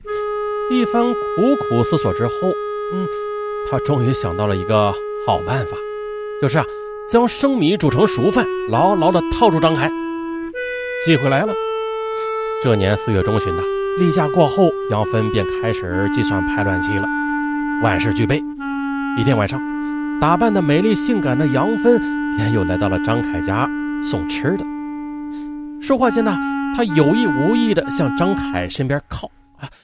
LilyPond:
\new Staff \with { instrumentName = "clarinet" } { \time 4/4 \tempo 4 = 67 gis'1~ | gis'1~ | gis'8. fis'4 e'2 b'16~ | b'8. a'2 g'4~ g'16~ |
g'8. fis'4 d'2~ d'16~ | d'8. cis'4 d'2~ d'16~ | d'1~ | d'4 cis'4 d'4 cis'4 | }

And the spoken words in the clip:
一番苦苦思索之后，嗯，他终于想到了一个好办法，就是啊，将生米煮成熟饭，牢牢的套住张凯。机会来了，这年四月中旬的例假过后，杨芬便开始计算排卵期了。万事俱备，一天晚上，打扮的美丽性感的杨芬便又来到了张凯家送吃的。说话间呢，他有意无意的向张凯身边靠啊。